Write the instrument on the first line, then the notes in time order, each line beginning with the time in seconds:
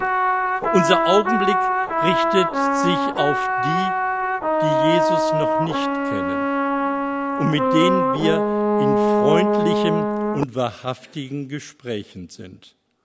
trombone
0.00 F#4
0.64 E4
1.25 F#4
1.89 E4
2.51 C#4
3.17 F#4
4.42 D#4
5.71 C#4
7.56 C4
8.20 G#3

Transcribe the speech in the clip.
Unser Augenblick richtet sich auf die, die Jesus noch nicht kennen und mit denen wir in freundlichem und wahrhaftigen Gesprächen sind.